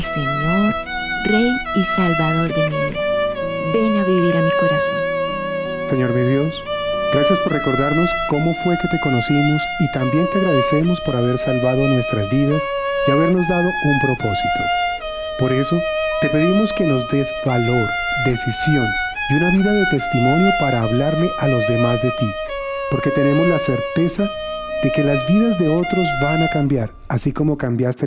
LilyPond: \new Staff \with { instrumentName = "violin" } { \time 4/4 \tempo 4 = 72 e''4 fis''4 e''4 d''16 cis''16 d''8 | cis''1 | d''4 e''4 f''2 | cis''4 dis''2 cis''4 |
gis''4 f''4 dis''2~ | dis''4 f''4 fis''4 gis''8 fis''8 | f''4 dis''2 cis''4~ | cis''4 dis''2 f''4 | }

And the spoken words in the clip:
Señor, Rey y Salvador de mi vida. Ven a vivir a mi corazón. Señor mi Dios, Gracias por recordarnos cómo fue que te conocimos y también te agradecemos por haber salvado nuestras vidas y habernos dado un propósito. Por eso, te pedimos que nos des valor, decisión y una vida de testimonio para hablarle a los demás de ti, porque tenemos la certeza de que las vidas de otros van a cambiar, así como cambiaste